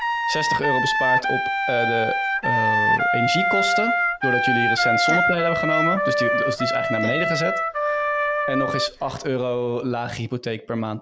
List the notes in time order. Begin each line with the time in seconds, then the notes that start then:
0.00 A#5
0.62 A5
1.23 G5
2.42 A5
2.98 F5
4.20 G5
4.77 F5
5.37 E5
5.96 D5
6.58 E5
7.74 D5